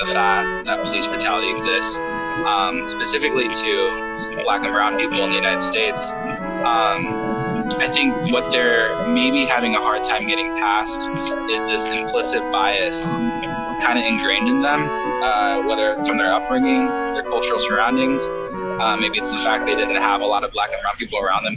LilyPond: <<
  \new Staff \with { instrumentName = "flute" } { \time 4/4 \tempo 4 = 94 cis''4 e''4 cis''4 b'4~ | b'4 cis''2 b'4 | cis''8 d''8 e''2 fis''4~ | fis''4 e''2 fis''4 |
gis''2 fis''2 | gis''2. a''4 | gis''4 fis''2 d''4 | cis''2 b'2 | }
  \new Staff \with { instrumentName = "oboe" } { \time 4/4 a'4 b'4. a'8 gis'4 | b'4 a'2 fis'8 gis'8 | a'4 b'8 a'8 gis'4 cis''4 | b'1~ |
b'4 cis''2 b'4~ | b'2 cis''2~ | cis''4 a'8 b'8 cis''4 b'4~ | b'4 ais'4 fis'2 | }
  \new Staff \with { instrumentName = "clarinet" } { \time 4/4 fis'4 e'2.~ | e'2. d'4~ | d'8 cis'8 b4 e'2 | dis'4 gis'2 fis'4 |
e'2. dis'4 | e'2. fis'4 | e'4 d'4 cis'4 fis'4 | g'4 fis'8 e'8 d'2 | }
  \new Staff \with { instrumentName = "bassoon" } { \time 4/4 fis4 gis4 a4 e4 | gis4 a2 b4 | fis4 gis4 fis8 e8 a4 | b4 e2 dis'4 |
e'4 cis'4 a4 b4 | e4 e'8 dis'8 cis'8 b8 a8 b8 | cis'4 d'4 ais4 b4 | e4 fis4 b,2 | }
>>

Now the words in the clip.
the fact that police brutality exists, um, specifically to Black and Brown people in the United States. Um, I think what they're maybe having a hard time getting past is this implicit bias kind of ingrained in them, uh, whether from their upbringing, their cultural surroundings. Uh, maybe it's the fact they didn't have a lot of black and brown people around them